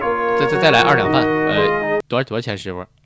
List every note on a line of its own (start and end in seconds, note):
0.00 0.52 A#3
0.00 0.50 F4
0.00 1.54 A#4
0.00 1.02 C#5
0.52 0.77 F#3
0.52 1.54 F#4
0.78 1.03 F3
1.02 1.54 D#3
1.02 2.00 D#5
1.54 2.00 G#3
1.54 1.81 F4
1.54 2.00 G#4
1.81 2.00 D#4